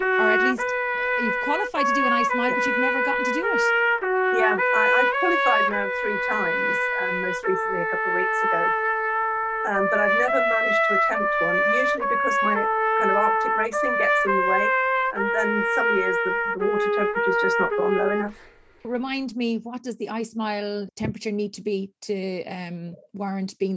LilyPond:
\new Staff \with { instrumentName = "trumpet" } { \time 4/4 \tempo 4 = 105 fis'4 b'2 cis''4 | b'2 ais'4 fis'4 | b'4 cis''4 b'2~ | b'4 a'2.~ |
a'4 d''4 e''4. d''8~ | d''4 cis''4 a'2 | d''4 c''4. ais'4.~ | ais'4 gis'4 ais'4 gis'4 | }